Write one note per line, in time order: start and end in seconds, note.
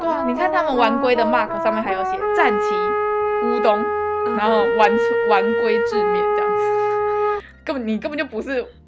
0.00 0.35 E4
0.35 0.72 D#4
0.74 1.11 C#4
1.14 1.47 D#4
1.47 1.85 E4
1.88 2.20 F#4
2.20 4.42 G#4
4.44 5.91 A#4
5.91 7.39 G#4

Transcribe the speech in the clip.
对啊，你看他们丸龟的 mark 上面还有写战旗 乌冬，然后丸丸龟制面这样子，根本你根本就不是